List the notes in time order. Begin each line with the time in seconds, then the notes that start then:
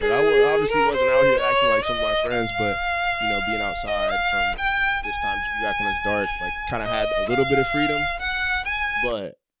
0.01 G#4
0.69 A#4
0.93 C5
1.38 C#5
1.82 D#5
2.31 F5
3.86 D#5
4.09 F5
4.57 G5
5.02 G#5
6.84 D#5
7.29 F5
8.19 F#5
8.65 G#5